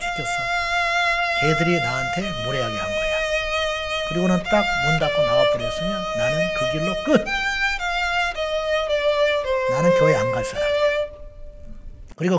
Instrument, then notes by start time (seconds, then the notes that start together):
violin
0.00 F5
2.21 D#5
4.44 F5
5.01 D5
5.59 D#5
7.25 G5
7.78 F5
8.35 D#5
8.88 D5
9.44 C5
10.54 D5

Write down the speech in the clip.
지켰어. 걔들이 나한테 무례하게 한 거야. 그리고는 딱문 닫고 나와버렸으면 나는 그 길로 끝. 나는 교회 안갈 사람이에요. 그리고